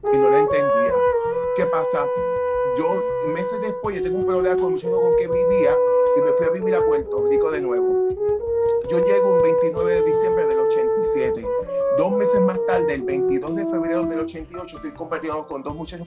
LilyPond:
\new Staff \with { instrumentName = "horn" } { \time 4/4 \tempo 4 = 134 gis'4 cis''4 b'8 ais'8 b'4~ | b'1~ | b'8. fis'2 ais'4 b'16~ | b'2~ b'8. a'4 gis'16~ |
gis'8. fis'4. gis'8 ais'4 b'16~ | b'4.~ b'16 a'2~ a'16~ | a'4. b'8 cis''4 b'4 | ais'4 fis'4 e'2 | }